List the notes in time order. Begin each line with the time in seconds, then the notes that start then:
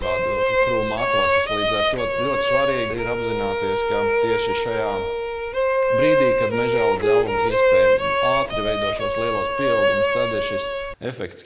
0.01 C5
0.97 C#5
1.46 D#5
1.97 C#5
2.97 A#4
5.53 C5
6.50 A#4
7.01 G#4
7.26 A#4
7.50 C5
7.98 C#5
8.49 D#5
8.98 C#5